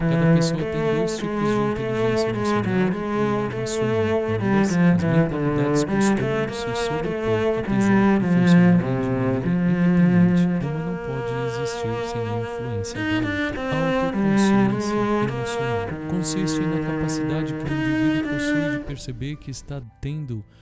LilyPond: \new Staff \with { instrumentName = "cello" } { \time 4/4 \tempo 4 = 102 e4 a4 gis4 a4 | gis8 fis8 gis4 a4. g8 | f8 e8 d4 g8 a8 ais4 | a4 g4 f4 c4 |
f2 ais2~ | ais2 dis'8 d'8 c'4 | g4 gis4 ais4 dis4~ | dis2 dis'4 d'4 | }